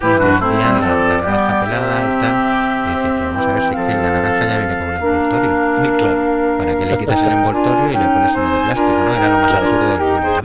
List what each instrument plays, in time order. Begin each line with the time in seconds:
0.00 bassoon E3, clarinet E4, oboe G4, flute B4
0.18 clarinet D4, oboe F#4
0.39 bassoon A3, clarinet C4, oboe E4, flute C5
0.64 bassoon G3
0.80 bassoon F3, oboe A4, flute D5
1.22 bassoon G3, clarinet B3, oboe G4
1.64 bassoon C3, clarinet C4, flute E5
2.92 bassoon C4
3.33 bassoon E3, flute G5
3.72 bassoon F3, oboe A4, flute F5
4.99 bassoon A#3, clarinet D4, oboe A#4
7.07 clarinet D#4, bassoon D#4, flute G5
7.50 bassoon D4, clarinet F4, flute G#5
7.89 bassoon C#4, clarinet D#4, flute G5
8.33 bassoon C4, oboe C5, flute G#5
8.73 bassoon D4, clarinet F4, oboe A#4
9.14 clarinet D#4, bassoon D#4, flute G5
9.58 bassoon D4, clarinet F4, flute G#5
9.97 bassoon D#4, clarinet G4, flute G5
10.21 clarinet G#4, oboe C5